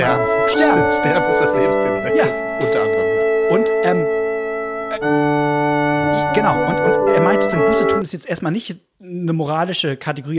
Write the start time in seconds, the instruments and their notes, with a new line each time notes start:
0.00 tuba C#4, trombone E4, horn A4, trumpet E5
0.53 tuba D4, trombone D4, trumpet F#5
0.78 tuba C#4
1.02 tuba B3, horn B4
1.27 tuba A3
1.52 tuba G3, trumpet E5
2.01 tuba A3, trombone C#4, horn A4
5.00 tuba D3, trombone D4, trumpet F#5
6.02 tuba D4
6.27 tuba C#4
6.54 tuba B3, horn B4
6.81 tuba A3
7.00 tuba G3, trumpet E5
7.53 tuba A3, trombone C#4, horn A4
7.74 horn G4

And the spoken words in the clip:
wenn man sterben. Sterben ist das Lebensthema der ja. Christen, unter anderem, ja. Und ähm, Genau, und, und er meint sozusagen, Buße tun ist jetzt erstmal nicht eine moralische Kategorie